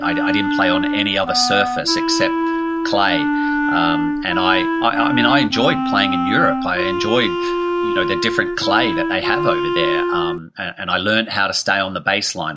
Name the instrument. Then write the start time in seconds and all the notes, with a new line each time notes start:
clarinet
0.00 D4
1.22 B3
1.83 E4
3.04 D4
4.27 E4
4.91 D4
5.50 C4
6.73 F4
8.59 E4
9.20 F4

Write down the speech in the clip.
I, I, didn't play on any other surface except clay. Um, and I, I, I mean, I enjoyed playing in Europe. I enjoyed, you know, the different clay that they have over there. Um, and, and, I learned how to stay on the baseline.